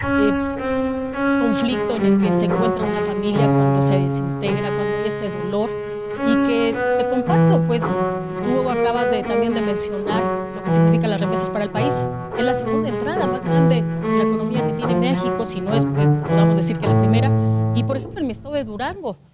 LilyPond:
\new Staff \with { instrumentName = "double bass" } { \time 4/4 \tempo 4 = 107 cis'4 c'4 cis'4 gis8 g8 | f8 fis8 gis4 cis2 | gis2. cis'4 | b4 e4 fis4 gis8 ais8 |
b8 ais8 gis4 fis4 e4 | fis4 b,4 b8 a8 gis8 fis8 | e4 a4 dis8 f8 fis4 | cis8 d8 e4 a,2 | }